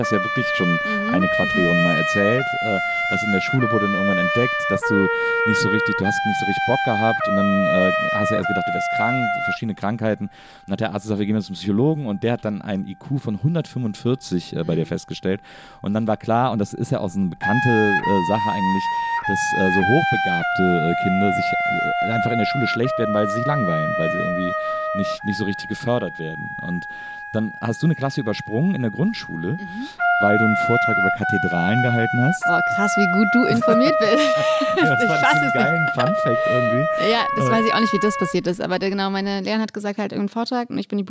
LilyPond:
\new Staff \with { instrumentName = "trumpet" } { \time 4/4 \tempo 4 = 50 d''4 dis''4 f''4 d''4 | ais'4 g''4 dis''4 f''4 | g''1~ | g''2~ g''8 gis''8 ais''4 |
gis''8 g''8 f''2 dis''4~ | dis''4 gis''2.~ | gis''4 f''4 fis''4 f''4 | dis''4 f''4 dis''4 cis''4 | }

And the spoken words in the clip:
hast du ja wirklich schon eine Quadrillion mal erzählt. Äh, das in der Schule wurde dann irgendwann entdeckt, dass du nicht so richtig, du hast nicht so richtig Bock gehabt und dann hast du erst gedacht, du wärst krank, verschiedene Krankheiten. Und dann hat der Arzt gesagt, wir gehen jetzt zum Psychologen und der hat dann einen IQ von 145 äh, bei dir festgestellt. Und dann war klar, und das ist ja auch so eine bekannte äh, Sache eigentlich, dass äh, so hochbegabte äh, Kinder sich äh, einfach in der Schule schlecht werden, weil sie sich langweilen, weil sie irgendwie nicht, nicht so richtig gefördert werden. Und dann hast du eine Klasse übersprungen in der Grundschule, weil du einen Vortrag über Kathedralen gehalten hast. Boah, krass, wie gut du informiert bist. Ja, das ich fand ich so einen geilen Fun-Fact irgendwie. Ja, das weiß ich auch nicht, wie das passiert ist. Aber der, genau, meine Lehrerin hat gesagt, halt irgendeinen Vortrag und ich bin in die